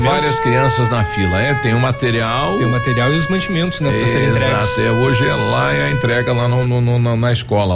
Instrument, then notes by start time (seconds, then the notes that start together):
oboe
0.00 A4
0.94 G#4
1.92 C#5
3.81 B4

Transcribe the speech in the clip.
várias crianças na fila. É, tem o material. Tem o material e os mantimentos, né, para serem entregues. Exato, é, hoje é lá é a entrega lá no, no- no- na, na escola